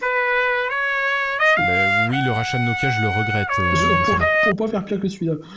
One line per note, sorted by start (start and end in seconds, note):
0.01 0.69 B4
0.69 1.39 C#5
1.39 1.56 D#5
1.56 2.08 F5
2.12 3.49 F#5
3.49 4.18 C#5
4.20 4.52 D#5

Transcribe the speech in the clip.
Ben Oui, le rachat de Nokia, je le regrette. euh, Je- pour, pour pas faire pire que celui-là.